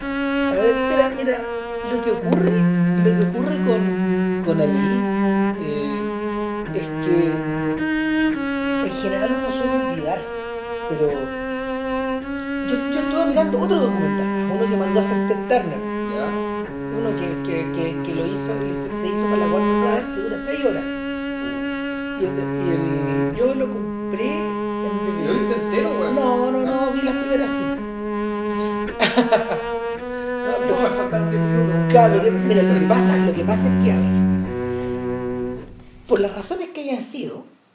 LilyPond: \new Staff \with { instrumentName = "cello" } { \time 4/4 \tempo 4 = 54 cis'8 c'8 ais4 f4 fis4 | g4 gis4 dis4 dis'8 cis'8 | c'4 ais4 c'4 cis'4 | g2 gis4 cis4~ |
cis4 gis4 cis'2 | cis4 gis2. | cis'4 gis4 ais4 b4 | e4 fis4 fis,4 b,4 | }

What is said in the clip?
A ver, espera, mira, lo que ocurre, lo que ocurre con, con Ali. Eh, es que en general uno suele olvidarse, pero yo, yo estuve mirando otro documental más, uno que mandó a hacer Ted Turner. ¿Ya? Uno que, que, que, que, lo hizo, se hizo para la Warner Brothers, que dura 6 horas. Uh. Y, el, y el, yo lo compré en DVD. ¿Y lo viste entero, güey? No, no, no, ah. vi las primeras 5. no, no me faltaron 10 minutos. Claro, lo que, mira, lo que, pasa, lo que pasa es que, a ver, por las razones que hayan sido,